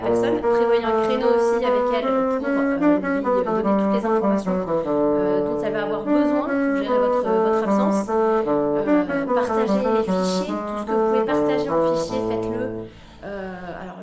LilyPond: \new Staff \with { instrumentName = "bassoon" } { \time 4/4 \tempo 4 = 149 ais,4 ais4 a4 ais4 | b4 c'4 cis'4 d'8 cis'8 | b8 a8 g4 a8 g8 fis8 e8 | d2. d'4 |
cis'4 b4 a4 g4 | a4 d4 d'8 cis'8 b8 a8 | g8 a8 fis4 gis4 a4 | d4 e4 a,2 | }